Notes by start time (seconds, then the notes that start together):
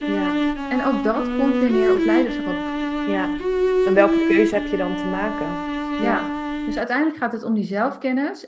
0.01 D4
0.56 C#4
1.15 B3
1.69 F#4
1.97 E4
2.27 D4
3.39 F#4
3.95 E4
4.54 D4